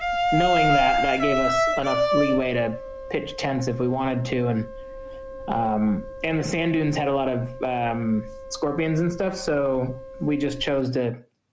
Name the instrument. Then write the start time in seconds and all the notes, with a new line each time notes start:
violin
0.00 F5
1.19 E5
1.83 D5
2.42 C5